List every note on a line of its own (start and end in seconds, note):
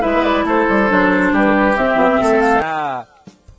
0.00 0.44 G#3
0.00 0.88 E4
0.00 0.44 B4
0.00 0.23 E5
0.23 0.45 D5
0.44 0.66 A3
0.44 1.32 A4
0.44 1.35 C5
0.69 0.90 G3
0.88 1.32 F#3
0.88 1.76 D4
1.32 1.76 G3
1.32 2.20 G4
1.32 1.77 B4
1.76 2.62 C4
1.76 1.96 C4
1.76 2.40 E5
1.96 2.18 B3
2.20 2.62 A3
2.20 2.62 A4
2.40 2.62 F5